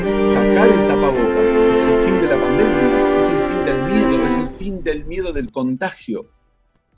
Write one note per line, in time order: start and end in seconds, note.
0.00 1.14 G3
0.00 1.13 D4
0.00 1.11 G4
0.06 1.16 A#4
1.13 2.24 A3
1.13 2.23 C4
1.13 3.91 F4
1.13 2.26 A4
2.23 3.35 B3
2.23 3.90 D4
2.23 4.49 G4
3.38 4.49 C4
3.91 4.19 C4
3.91 4.48 E4
4.19 4.47 B3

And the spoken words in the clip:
sacar el tapabocas es el fin de la pandemia, porque es el fin del miedo, es el fin del miedo del contagio,